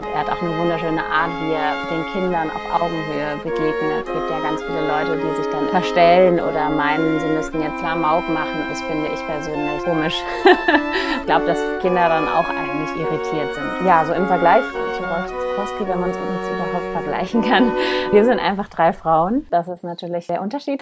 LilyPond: <<
  \new Staff \with { instrumentName = "oboe" } { \time 4/4 \tempo 4 = 104 dis''2 f''2 | dis''2 cis''4 dis''4 | f''4 dis''2 f''4~ | f''4 g''2.~ |
g''8 a''8 g''8 a''2 fis''8~ | fis''8 gis''2 fis''4.~ | fis''8 f''4 fis''8 f''8 dis''4 cis''8~ | cis''2 b'2 | }
  \new Staff \with { instrumentName = "viola" } { \time 4/4 c''2 cis''2 | c''2 ais'4 gis'4~ | gis'1 | ais'4 c''2.~ |
c''2~ c''8 e''4 a'8~ | a'8 d''4 cis''2 dis''8~ | dis''8 cis''2 b'4 ais'8~ | ais'2 fis'2 | }
  \new Staff \with { instrumentName = "saxophone" } { \time 4/4 gis'1~ | gis'2 f'8 fis'8 f'8 dis'8 | cis'4 dis'2 cis'4 | f'4 e'2.~ |
e'8 f'2 e'4 fis'8~ | fis'4. f'4 fis'4 dis'8~ | dis'8 gis'4 fis'2~ fis'8~ | fis'2 d'2 | }
  \new Staff \with { instrumentName = "bassoon" } { \time 4/4 gis2 cis'2 | gis2 ais4 c'4 | cis'2 c'4 cis'4~ | cis'4 c'2.~ |
c'8 f'4. e'8 d'8 cis'8 d'8~ | d'8 b4 cis'4 ais4 c'8~ | c'8 cis'4 ais8 fis8 b4 fis8~ | fis2 b2 | }
>>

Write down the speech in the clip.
Er hat auch eine wunderschöne Art, wie er den Kindern auf Augenhöhe begegnet. Es gibt ja ganz viele Leute, die sich dann verstellen oder meinen, sie müssten jetzt Klamauk machen. Das finde ich persönlich komisch. ich glaube, dass Kinder dann auch eigentlich irritiert sind. Ja, so im Vergleich zu Rolf Zukowski, wenn man es uns überhaupt vergleichen kann. Wir sind einfach drei Frauen. Das ist natürlich der Unterschied.